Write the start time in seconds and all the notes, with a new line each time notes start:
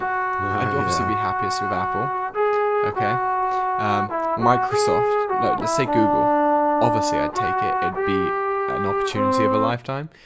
0.00 F#4
2.33 G#4
2.95 F#4
4.09 E4
4.41 F#4
4.70 G#4
5.28 F#4
5.60 E4
5.85 D4
7.34 F#4
7.95 G4
9.14 C4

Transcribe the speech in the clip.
I'd obviously Yeah. be happiest with Apple. Okay, um, Microsoft. No, let's say Google. Obviously, I'd take it. It'd be an opportunity of a lifetime.